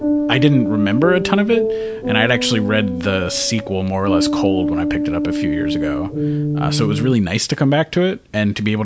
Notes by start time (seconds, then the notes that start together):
0.00 D4
1.01 G3
1.50 A3
2.02 B3
3.03 C#4
4.04 D4
6.12 D3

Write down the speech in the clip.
I didn't remember a ton of it, and I'd actually read the sequel more or less cold when I picked it up a few years ago. Uh, so it was really nice to come back to it and to be able